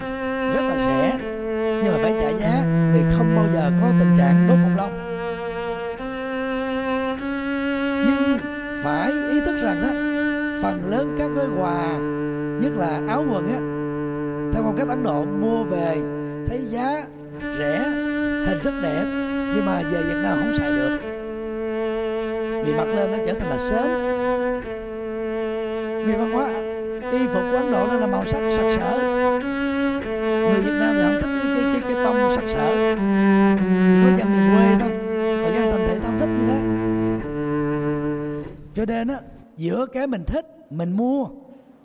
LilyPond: \new Staff \with { instrumentName = "cello" } { \time 4/4 \tempo 4 = 50 c'4 a4 e4 f4 | ais4 c'4 cis'4 d'4~ | d'4 d2.~ | d2~ d8 d'4 cis'8~ |
cis'8 d'4 a2 b8~ | b8 a2 b4 a8 | b8 cis'8 a8 d'8 cis'8 b8 a8 g8 | fis8 g8 a4 a,4 d4 | }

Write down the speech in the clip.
rất là rẻ, nhưng mà phải trả giá vì không bao giờ có tình trạng đốt phong long. Nhưng phải ý thức rằng đó, phần lớn các gói quà, nhất là áo quần á, theo phong cách ấn độ, mua về thấy giá rẻ, hình thức đẹp, nhưng mà về việt nam không xài được vì mặc lên nó trở thành là sến. Vì văn hóa y phục của ấn độ nó là màu sắc sặc sỡ. Người việt nam thì không thích cái cái cái, cái tông sặc sỡ. Chỉ có dân miền quê thôi. Còn dân thành thị ta không thích như thế. Cho nên á giữa cái mình thích mình mua